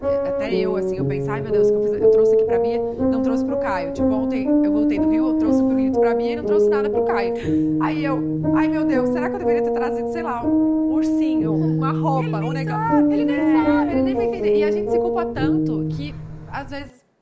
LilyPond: \new Staff \with { instrumentName = "tuba" } { \time 4/4 \tempo 4 = 121 cis'4 fis4 cis4 gis4 | a4 ais4 c'4 cis'4 | c'4 d'4 dis'4 c'4 | ais4 gis4 ais4 dis4~ |
dis4 dis'4 b4 ais4~ | ais4 dis'2 dis4~ | dis2 d'4 dis'8 d'8 | c'8 ais8 gis4 ais4 dis4 | }